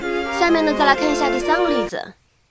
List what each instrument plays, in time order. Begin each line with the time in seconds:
0.00 cello C#4, viola F4, violin G#4 F5
0.24 viola G4, violin A#4
0.46 cello G#3, viola G#4, violin C5 D#5
0.73 viola F#4
0.94 cello A3, viola F4, violin F5
1.40 cello A#3, violin A#4 D5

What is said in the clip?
下面呢，再来看一下第三个例子。